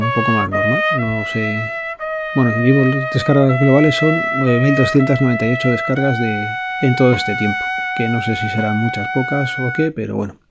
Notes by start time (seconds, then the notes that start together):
0.00 C#5
0.51 D#5
0.98 E5
1.99 D#5
3.48 E5
4.46 D#5
4.98 E5
5.95 F#5